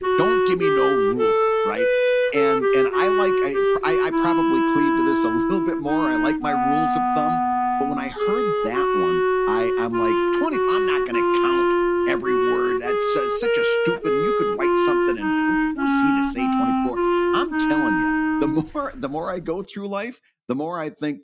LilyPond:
\new Staff \with { instrumentName = "clarinet" } { \time 4/4 \tempo 4 = 103 fis'4 g'4 a'4 b'4 | a'8 g'8 fis'4 g'8 fis'8 e'4~ | e'2 dis'4 b4~ | b2 gis'4 fis'4~ |
fis'4 f'4 fis'4 f'4~ | f'4 fis'4 gis'4 ais'4 | gis'4 f'4 dis'4 cis'4 | c'4 f'4 dis'2 | }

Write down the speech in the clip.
Don't give me no rule, right? And and I like I, I I probably cleave to this a little bit more. I like my rules of thumb, but when I heard that one, I I'm like twenty. I'm not going to count every word. That's uh, such a stupid. And you could write something, and who, who's he to say twenty four? I'm telling you, the more the more I go through life, the more I think